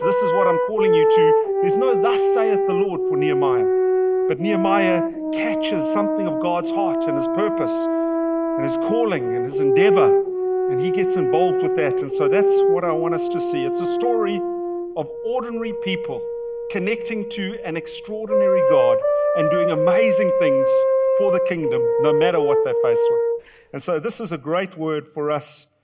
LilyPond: \new Staff \with { instrumentName = "horn" } { \time 4/4 \tempo 4 = 82 b'4 a'4 g'2 | fis'2 e'4 dis'4~ | dis'4 e'2.~ | e'8 fis'8 g'4 fis'2~ |
fis'8 g'4 f'2~ f'8~ | f'8 ais'2.~ ais'8~ | ais'4 c''4 d''4 c''4~ | c''4. ais'4 a'8 ais'4 | }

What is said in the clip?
this is what I'm calling you to. There's no thus saith the Lord for Nehemiah. But Nehemiah catches something of God's heart and his purpose and his calling and his endeavor, and he gets involved with that. And so that's what I want us to see. It's a story of ordinary people connecting to an extraordinary God and doing amazing things for the kingdom, no matter what they're faced with. And so this is a great word for us